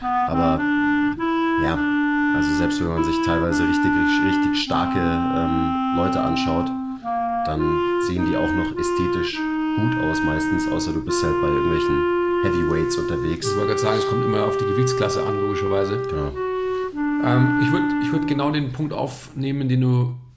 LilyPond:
\new Staff \with { instrumentName = "clarinet" } { \time 4/4 \tempo 4 = 103 b8 c'8 d'4 e'4 d'4~ | d'4 e'4 d'2 | c'1 | ais4 f'4 dis'4 f'4 |
dis'2. f'4~ | f'2. g'4~ | g'1 | fis'4 d'2. | }